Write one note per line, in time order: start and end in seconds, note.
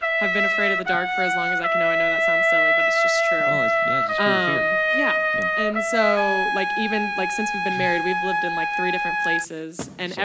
0.01 0.83 E5
0.85 1.63 F#5
1.63 4.08 E5
4.08 5.72 D#5
5.74 6.15 E5
6.16 9.44 G#5